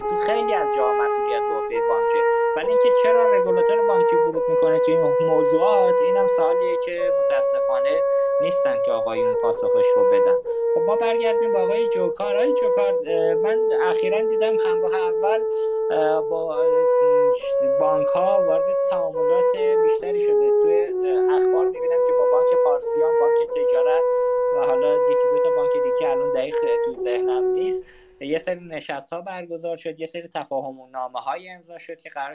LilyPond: \new Staff \with { instrumentName = "horn" } { \time 4/4 \tempo 4 = 69 gis'2 ais'4 b'4 | ais'4 b'2. | cis''2~ cis''8 b'16 ais'16 b'4 | ais'2 b'4 a'4~ |
a'2. b'4 | cis''2 b'8 a'8 gis'4 | fis'4 b'4~ b'16 ais'8. b'4~ | b'2~ b'8 ais'8 fis'4 | }